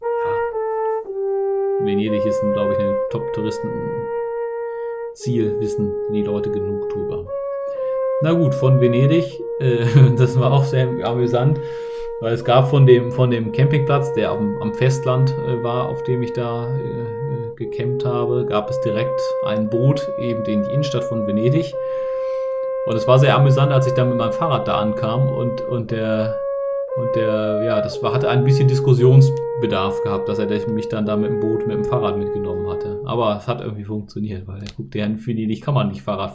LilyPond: \new Staff \with { instrumentName = "horn" } { \time 4/4 \tempo 4 = 58 ais'8 a'8 g'4 c''4 ais'4~ | ais'4 gis'2 cis''8 c''8 | cis''4 ais'2. | b'4 ais'2.~ |
ais'4 gis'4 c''4 cis''4~ | cis''4 c''2.~ | c''4 cis''4 c''8 dis''8 gis'4 | ais'2 gis'2 | }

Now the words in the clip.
ja, Venedig ist, glaube ich, ein Top-Touristen-Ziel, wissen die Leute genug drüber. Na gut, von Venedig, äh, das war auch sehr amüsant, weil es gab von dem, von dem Campingplatz, der am, am Festland äh, war, auf dem ich da äh, äh, gecampt habe, gab es direkt ein Boot eben in die Innenstadt von Venedig. Und es war sehr amüsant, als ich dann mit meinem Fahrrad da ankam und, und der, und der, ja, das war, hatte ein bisschen Diskussionsbedarf gehabt, dass er mich dann da mit dem Boot, mit dem Fahrrad mitgenommen hatte. Aber es hat irgendwie funktioniert, weil er guckt, ja, in Venedig kann man nicht Fahrrad